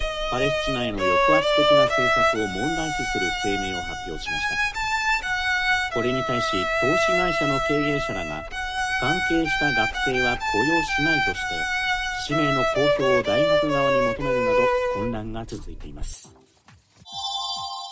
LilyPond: \new Staff \with { instrumentName = "violin" } { \time 4/4 \tempo 4 = 127 dis''2 cis''4 d''4 | e''4 fis''2.~ | fis''4 gis''4 a''4 fis''4~ | fis''8 e''2.~ e''8~ |
e''2 fis''2 | g''4 fis''8 g''8 a''4 g''4 | fis''2 e''4 d''8 cis''8 | d''4 cis''4 b'2 | }